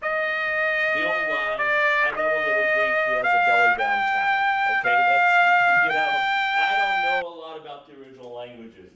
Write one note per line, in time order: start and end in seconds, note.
0.02 1.58 D#5
1.58 2.11 D5
2.16 3.23 D#5
3.23 3.76 F5
3.78 4.84 G5
4.84 5.89 F5
5.89 7.22 G5